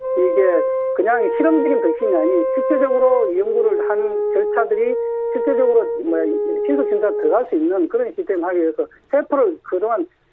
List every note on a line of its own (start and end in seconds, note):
0.00 0.99 C5
0.99 1.98 A#4
1.98 3.33 C5
3.35 4.69 G#4
4.69 6.04 A#4
6.05 7.40 G#4